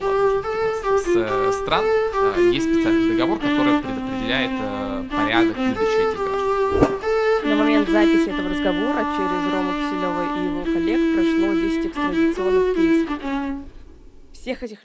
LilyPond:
\new Staff \with { instrumentName = "viola" } { \time 4/4 \tempo 4 = 141 g'4 a'4 g'8 f'8 g'4 | a'4 g'8 f'8 e'2 | d'4 c'2. | d'8 e'8 c'8 a'4 g'4.~ |
g'8 a'4 d'4 e'4 d'8~ | d'1~ | d'4 e'2. | d'8 e'8 fis'4 e'8. d'16 cis'4 | }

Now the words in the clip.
ладно, уже не 15, с э, стран. А, есть специальный договор, который предопределяет э, порядок выдачи этих граждан. На момент записи этого разговора через Рому Киселева и его коллег прошло 10 экстрадиционных кейсов. Всех этих